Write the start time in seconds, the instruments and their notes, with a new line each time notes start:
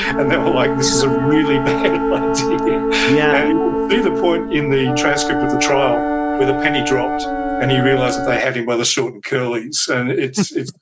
0.00 bassoon A3, clarinet C#4, oboe A4, flute E5
4.82 clarinet D4, bassoon D4, flute F#5
7.21 bassoon C#4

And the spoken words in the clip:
And they were like, "This is a really bad idea." Yeah, and you see the point in the transcript of the trial where the penny dropped and he realised that they had him by the short and curlies, and it's it's